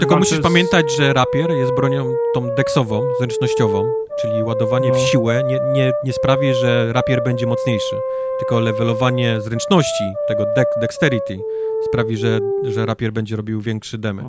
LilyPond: \new Staff \with { instrumentName = "horn" } { \time 4/4 \tempo 4 = 148 gis'4 ais'2 b'4~ | b'4 ais'4 cis''4 b'4 | a'2 d''4 c''4~ | c''4 d''2 c''4~ |
c''4 d''4 c''2~ | c''2.~ c''8 d''8 | e''4 d''2 cis''4 | a'2 g'2 | }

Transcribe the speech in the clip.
Tylko musisz z... pamiętać, że rapier jest bronią tą deksową, zręcznościową, czyli ładowanie no. w siłę nie, nie, nie sprawi, że rapier będzie mocniejszy, tylko levelowanie zręczności, tego dexterity, sprawi, że, że rapier będzie robił większy damage.